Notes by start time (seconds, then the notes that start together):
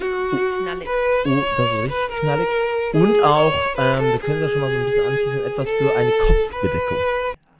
0.00 F#4
0.85 B4
1.25 C#5
1.89 B4
2.09 A#4
2.93 G#4
3.34 C#5
3.75 B4
3.98 A4
4.21 G#4
5.65 A4
6.51 B4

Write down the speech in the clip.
Das wird knallig. Oh, das wird richtig knallig. Und auch, ähm, wir können es ja schon mal so ein bisschen anteasern, etwas für eine Kopfbedeckung.